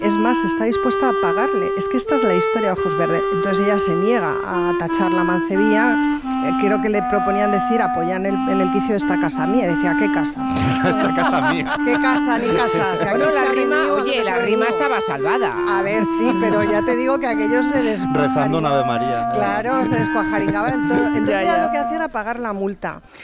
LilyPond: \new Staff \with { instrumentName = "clarinet" } { \time 4/4 \tempo 4 = 87 e'4 g'2 a'4 | g'2~ g'8 f'8 e'4 | d'4 c'4 b2 | c'4 d'8 c'8 d'4 c'4~ |
c'4 d'4 a'4 g'4~ | g'8 a'16 ais'16 a'4 g'8 f'8 e'4~ | e'4 d'4 c'4 ais4~ | ais8 dis'4. d'4 ais4 | }